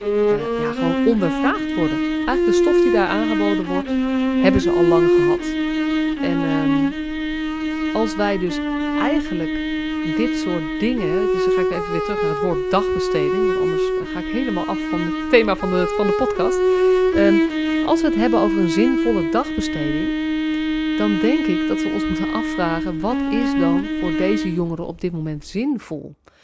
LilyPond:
\new Staff \with { instrumentName = "viola" } { \time 4/4 \tempo 4 = 78 gis8 ais8 c'8 cis'8 dis'4 f'4 | dis'8. cis'16 c'4 f'4 dis'4 | cis'4 dis'2 d'4 | dis'2~ dis'16 fis'4 gis'8.~ |
gis'16 fis'2 dis'4.~ dis'16~ | dis'16 gis'4 fis'4 e'8 dis'8 e'8.~ | e'4~ e'16 dis'2~ dis'8.~ | dis'2 cis'4 dis'4 | }